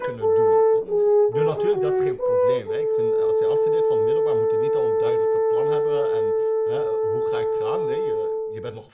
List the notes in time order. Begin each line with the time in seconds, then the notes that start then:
0.00 B4
0.20 A4
0.88 G#4
1.32 A4
1.54 G#4
1.73 F#4
2.18 B4
2.65 A4